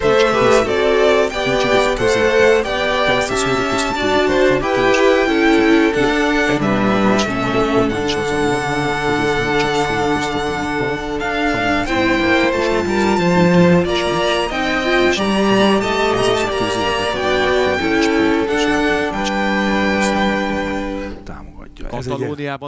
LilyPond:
<<
  \new Staff \with { instrumentName = "violin" } { \time 4/4 \tempo 4 = 91 e''4 d''4 g''4 fis''4 | g''4 a''2 g''4~ | g''4 fis''4 e''2 | fis''1~ |
fis''4 f''4 g''4 a''4~ | a''4 ais''4 g''4 ais''4 | a''8 ais''16 a''16 ais''4 g''2 | fis''4 g''2. | }
  \new Staff \with { instrumentName = "violin" } { \time 4/4 c''8 b'8 a'4 d''4 c''4 | d''4 e''4 d''8 c''8 b'4 | a'2 b'4 a'4~ | a'1~ |
a'2 c''4. ais'8 | c''4 d''4 dis''4 d''4 | dis''4 d''2 a'4~ | a'4 b'2. | }
  \new Staff \with { instrumentName = "viola" } { \time 4/4 a'8 g'8 fis'4 g'4 a'4 | g'2 fis'4 g'4 | e'4 d'2 cis'4 | d'1~ |
d'2 e'4 f'4~ | f'2 dis'8 f'8 g'4~ | g'2 fis'4 e'4 | d'1 | }
  \new Staff \with { instrumentName = "cello" } { \time 4/4 a4 c'4 b4 a4 | b4 cis'4 d'4 e'4 | cis'4 d'4 g4 a4 | d1~ |
d4 d'4 c'8 ais8 a8 g8 | f4 ais4 c'4 g4 | a4 ais4 b4 cis'4 | d'4 g2. | }
>>